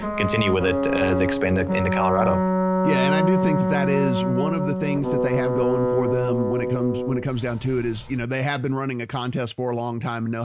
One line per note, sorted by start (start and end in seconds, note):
0.00 0.56 G#3
0.56 1.67 C#3
1.67 5.01 F#3
5.01 7.23 B2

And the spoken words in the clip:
continue with it as they expand into Colorado. Yeah, and I do think that that is one of the things that they have going for them when it comes when it comes down to it. Is you know they have been running a contest for a long time and know